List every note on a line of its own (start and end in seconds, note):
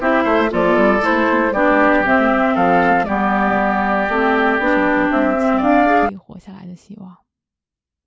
0.00 0.25 C4
0.00 0.49 E4
0.00 0.23 G4
0.00 0.52 E5
0.23 0.50 A3
0.23 0.49 C5
0.49 0.77 F3
0.49 1.00 F4
0.49 1.53 A4
0.49 1.04 D5
0.77 1.01 G3
1.01 1.52 A3
1.01 1.52 E4
1.01 1.53 C5
1.53 2.04 B3
1.53 2.04 D4
1.53 2.54 G4
1.53 2.03 D5
2.04 3.06 C4
2.04 2.56 C4
2.04 2.56 E5
2.54 3.07 F3
2.54 3.05 A4
2.54 3.04 F5
3.04 4.08 G3
3.04 4.09 B3
3.04 5.57 G4
3.04 5.08 D5
4.08 4.59 A3
4.08 4.60 C4
4.59 5.10 B3
4.59 5.36 D4
5.10 5.61 C4
5.10 5.61 E5
5.36 5.86 C4
5.57 6.09 D4
5.57 6.08 D5
5.57 6.09 F5
5.86 6.09 G#4